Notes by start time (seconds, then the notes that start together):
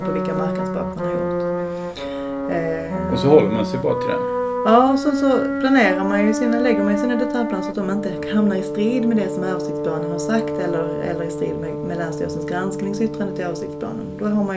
0.00 F#3
0.96 F3
1.95 C#3
2.89 F#3
3.86 B3
4.85 C#4
5.81 D4
7.75 D3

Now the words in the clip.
på vilka markanspråk man har gjort. Eh, Och så håller man sig bara till den. Ja, och så, så planerar man ju sina, lägger man ju sina detaljplaner så att de inte hamnar i strid med det som översiktsplanen har sagt eller, eller i strid med, med Länsstyrelsens granskningsyttrande till översiktsplanen. Då har man